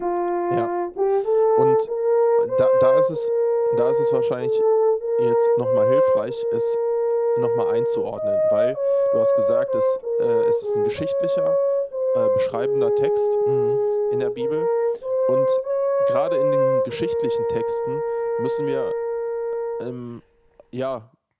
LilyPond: \new Staff \with { instrumentName = "horn" } { \time 4/4 \tempo 4 = 96 f'4. g'8 a'4 ais'4 | c''4 ais'2 a'4 | ais'4 c''4 ais'2~ | ais'4 dis''4 cis''4. c''8 |
ais'4 gis'8 cis''4. c''4 | gis'2. ais'4 | c''4 cis''4 c''4 ais'4~ | ais'1 | }